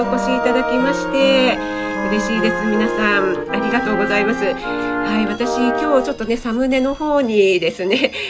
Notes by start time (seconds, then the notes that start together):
0.00 G3 A#3 A#4 D#5
0.39 D#3
0.78 F3 D#4 C#5
1.19 G3
1.53 G#3 G#4 C5
1.93 G3
2.32 F3 F4
2.70 D#3
3.07 D3 A#4
3.46 E3 C4 G4
3.83 F3 G#4
4.60 A#2 D4 F4
5.37 D#3 A#3 D#4 G4